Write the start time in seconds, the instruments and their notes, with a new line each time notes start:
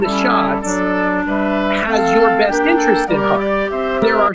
0.00 bassoon G3, clarinet C#4, oboe E4, flute A4
0.61 bassoon F#3, clarinet D4, oboe A4, flute D5
1.26 bassoon G3, oboe B4, flute E5
1.84 bassoon A3, clarinet C4, oboe A4, flute F5
2.47 bassoon A#3, clarinet D4, oboe G4, flute G5
2.76 oboe A4
3.07 bassoon G3, clarinet G4, oboe A#4, flute D5
3.40 oboe D5
3.70 bassoon C4, oboe C5, flute E5
4.00 oboe A#4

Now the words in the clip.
the shots has your best interest in heart. There are